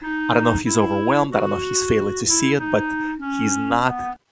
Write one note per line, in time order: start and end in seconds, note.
0.01 0.63 D#4
0.63 1.27 E4
1.29 2.25 F#4
2.26 2.56 E4
2.56 3.17 D#4
3.17 3.82 C#4
3.82 4.14 B3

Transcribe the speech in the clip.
I don't know if he's overwhelmed. I don't know if he's failing to see it, but he's not